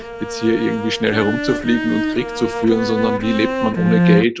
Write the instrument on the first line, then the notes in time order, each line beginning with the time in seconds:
cello
0.00 A#3
1.09 D4
1.63 D#4
2.16 A#3
2.68 B3
3.21 C4
3.75 F3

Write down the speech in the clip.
jetzt hier irgendwie schnell herumzufliegen und Krieg zu führen, sondern wie lebt man ohne Geld